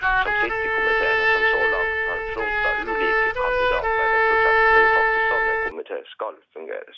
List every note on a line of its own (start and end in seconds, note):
0.01 0.25 F#4
0.25 0.48 G#4
0.48 2.38 A4
2.38 2.85 G#4
2.86 3.34 A4
3.35 3.82 B4
3.82 5.72 A4